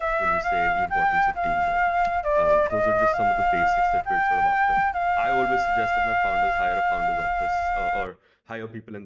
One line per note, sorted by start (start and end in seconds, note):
0.00 0.43 E5
0.43 0.88 F5
0.89 1.34 G5
1.34 2.23 F5
2.23 2.68 D5
2.69 3.13 D#5
3.13 4.03 F5
4.05 4.93 G5
4.93 8.06 F5